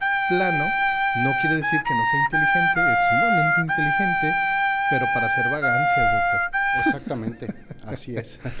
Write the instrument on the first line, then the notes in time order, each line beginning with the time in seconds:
trumpet
0.00 G5
1.61 G#5
1.84 A#5
2.32 G5
2.75 F5
3.67 G5
5.60 F5
6.52 G5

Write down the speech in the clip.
plano. No quiere decir que no sea inteligente, es sumamente inteligente, pero para hacer vagancias, doctor. Exactamente, así es.